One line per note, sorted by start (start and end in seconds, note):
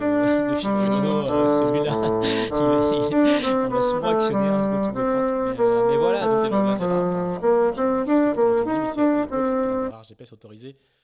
0.00 0.62 D4
0.62 1.24 G3
1.27 1.85 D3
1.85 2.47 A2
2.49 3.10 D3
3.10 3.41 D4
3.42 3.69 C4
3.69 4.00 B3
4.01 4.31 A3
4.31 4.93 G3
4.93 5.55 C4
5.57 6.19 A#3
6.19 6.49 A3
6.49 6.78 G3
6.78 7.40 F3
7.41 7.72 A#3
7.76 8.06 C4
8.06 8.35 D4
8.35 8.65 A#3
8.65 8.95 D#4
8.95 9.26 D4
9.30 9.91 C4